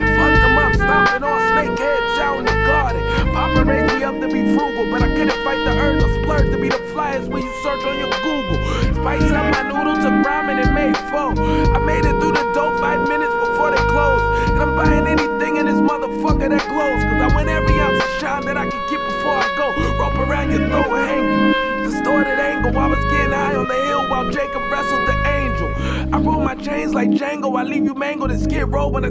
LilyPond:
\new Staff \with { instrumentName = "oboe" } { \time 4/4 \tempo 4 = 74 a'4 g'8 a'8 ais'4 a'8 ais'8 | c''8 a'8 ais'2.~ | ais'4 c''2 ais'8 gis'8 | g'2 ais'2~ |
ais'1~ | ais'8 gis'4 c''4 cis''4.~ | cis''4. c''16 ais'16 c''4 gis'4 | cis''4 dis''4 cis''2 | }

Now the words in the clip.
And fucked them up, stomping on snakeheads out in the garden. Papa raised me up to be frugal, but I couldn't fight the urge or splurge to be the flyers when you search on your Google. Spice up my noodles, took ramen and made four. I made it through the dope five minutes before they closed. And I'm buying anything in this motherfucker that glows. Cause I want every ounce of shine that I can get before I go. Rope around your throat, hang you. Distorted angle, I was getting high on the hill while Jacob wrestled the angel. I roll my chains like Django, I leave you mangled and skid row when I